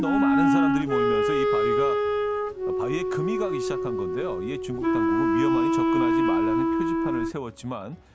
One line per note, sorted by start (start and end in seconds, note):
0.00 0.83 C#4
0.86 2.52 G#4
2.52 4.81 F#4
4.81 7.31 E4